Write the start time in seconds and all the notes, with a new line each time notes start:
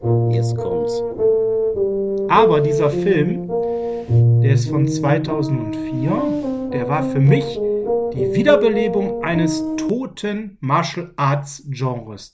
0.03 A#2
0.57 A#3
1.17 A3
1.74 G3
2.34 A3
2.91 F3
3.48 A#3
4.08 A#2
4.65 D#3
5.28 D#4
6.16 D4
6.42 C4
6.70 B3
6.97 C4
7.27 A#3
7.54 G#3
7.85 A#3
8.17 G3
8.45 G#3
8.72 A#3
9.33 D#4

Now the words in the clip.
Jetzt kommt's. Aber dieser Film, der ist von 2004, der war für mich die Wiederbelebung eines toten Martial Arts Genres.